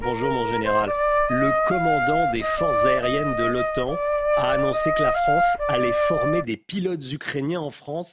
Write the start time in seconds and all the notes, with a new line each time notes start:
0.01 A#4
0.64 C5
0.86 D5
1.28 D#5
1.70 F5
2.40 D#5
2.57 D5
3.00 D#5
3.87 D5
4.71 D#5
5.14 F5
5.58 D5